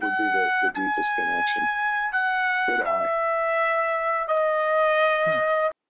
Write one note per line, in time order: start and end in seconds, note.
0.00 0.71 F#5
0.74 2.12 G#5
2.12 2.83 F#5
2.85 4.28 E5
4.28 5.70 D#5